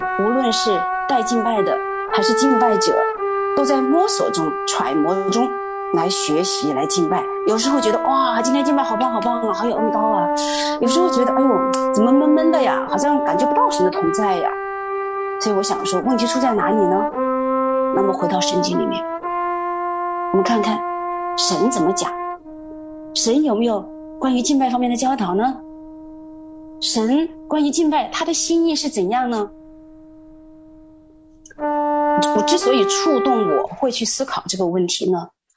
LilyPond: \new Staff \with { instrumentName = "trombone" } { \time 4/4 \tempo 4 = 57 fis'4. g'8 a'4 g'4~ | g'2.~ g'16 e'8.~ | e'4~ e'16 d'4 c'4.~ c'16~ | c'16 d'4 g'2 e'8 d'16~ |
d'16 c'4 d'8 e'8 f'4.~ f'16~ | f'4~ f'16 dis'2~ dis'8.~ | dis'1~ | dis'2 d'4 g'4 | }